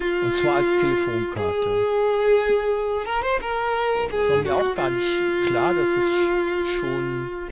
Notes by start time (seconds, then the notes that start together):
0.00 F4
1.36 G#4
3.05 A#4
3.22 C5
3.41 A#4
4.11 G#4
4.45 F#4
4.76 F4